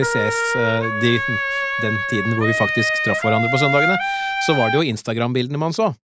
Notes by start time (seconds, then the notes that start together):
0.01 A#4
0.81 C#5
2.40 D#5
3.21 F5
3.99 G5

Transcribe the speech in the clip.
vi ses eh, de, den tiden hvor vi faktisk traff hverandre på søndagene, så var det jo Instagram-bildene man så.